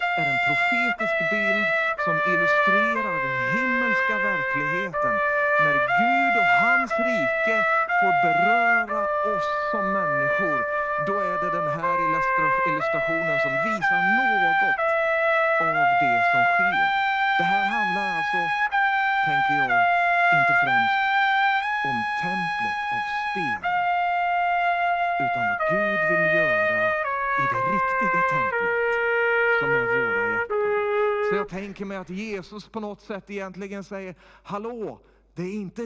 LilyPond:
\new Staff \with { instrumentName = "trumpet" } { \time 4/4 \tempo 4 = 61 f''4 e''4 d''4 c''4~ | c''4 d''4 f''4 e''4 | f''4 d''2. | c''4 e''4 g''4 e''4 |
f''4 g''4 gis''4 g''4 | f''4 g''4 gis''2 | f''2 dis''4. cis''8 | c''4 ais'2 gis'4 | }